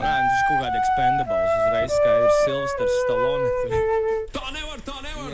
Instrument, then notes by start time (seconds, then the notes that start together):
flute
0.00 G5
0.62 F#5
1.26 E5
1.88 D5
2.47 C#5
2.77 B4
3.68 A4